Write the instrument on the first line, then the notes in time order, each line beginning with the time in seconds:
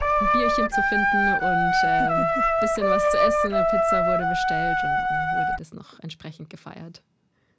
flute
0.00 D5
0.71 G5
1.40 F#5
2.08 E5
2.79 D5
3.51 E5
4.19 F#5